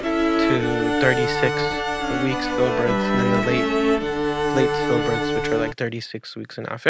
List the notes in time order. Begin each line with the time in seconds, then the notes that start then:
0.00 C#4 E4 A4 E5
0.60 D4 F#5
1.16 D3
1.73 D4
2.01 C#4
2.29 B3 B4
2.59 A3
2.85 G3 E5
3.43 A3 C#4 A4
3.98 D3 D4 F#5